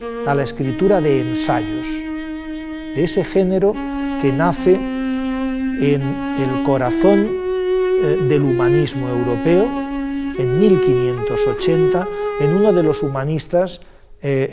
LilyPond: \new Staff \with { instrumentName = "viola" } { \time 4/4 \tempo 4 = 145 ais4. dis'2~ dis'8~ | dis'1~ | dis'4 cis'2 c'4~ | c'2~ c'8 cis'4.~ |
cis'8 e'4 fis'2~ fis'8~ | fis'8 f'4 cis'2~ cis'8~ | cis'4 fis'2 gis'4 | fis'4 gis'2. | }